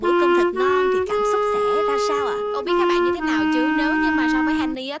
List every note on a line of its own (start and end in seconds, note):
0.01 0.53 F4
0.53 1.06 F#4
1.06 2.65 G#4
2.65 3.17 F4
3.17 4.75 D#4